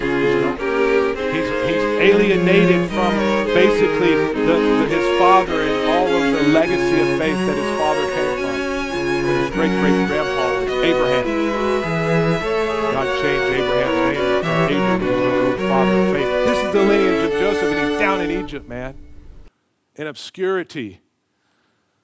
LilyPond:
<<
  \new Staff \with { instrumentName = "violin" } { \time 4/4 \tempo 4 = 104 gis'4 ais'4 c''2 | cis''4 dis''8 cis''8 c''8 ais'4 gis'8~ | gis'8 cis''4 dis''4 f''8 fis''8 gis''8~ | gis''8 ais''2 gis''4.~ |
gis''8 fis''2 dis''4 e''8~ | e''2~ e''8 fis''4 d''8 | cis''8 d''8 e''8 cis''8 b'4 cis''4 | d''4 e''4 fis''2 | }
  \new Staff \with { instrumentName = "violin" } { \time 4/4 f'4 g'4 gis'2~ | gis'4 ais'4 gis'4 g'8 dis'8~ | dis'8 ais'4 gis'2 cis''8~ | cis''1 |
b'8 ais'4 cis''4 b'4.~ | b'4. cis''2 b'8 | ais'8 b'8 cis''8 ais'8 fis'4 ais'4 | b'4 a'2. | }
  \new Staff \with { instrumentName = "viola" } { \time 4/4 cis'8 c'8 ais4 dis'2 | f'4 dis'2~ dis'8 c'8~ | c'8 f'4 dis'4 cis'8 dis'8 f'8~ | f'8 fis'2. f'8~ |
f'8 cis'4 fis'2 e'8 | fis'8 gis'4 a'8 gis'8 fis'4. | e'8 fis'8 g'8 fis'16 e'16 d'4 fis'4~ | fis'4 e'4 d'2 | }
  \new Staff \with { instrumentName = "cello" } { \time 4/4 cis4 cis'4 c'8 ais8 gis8 fis8 | f4 g4 gis8 dis4 gis8~ | gis8 ais4 c'4 cis'4 cis8~ | cis8 fis8 gis8 ais8 b8 cis'4 cis8~ |
cis8 fis4 ais4 b4 gis8~ | gis8 e4 a4 ais4 b8~ | b8 cis'8 e8 fis8 b,4 fis4 | b4 cis'4 d'2 | }
>>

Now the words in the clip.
He's gone. He's, he's alienated from basically the, the, his father and all of the legacy of faith that his father came from. Because his great great grandpa was Abraham. God changed Abraham's name to Abram, he's known as the father of faith. This is the lineage of Joseph, and he's down in Egypt, man in obscurity,